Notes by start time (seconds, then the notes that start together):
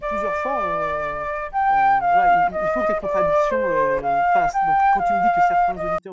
0.01 D5
1.52 G5
2.00 F5
2.51 D#5
3.02 D5
3.50 C5
4.02 F5
4.53 G5
4.98 F5
5.75 D#5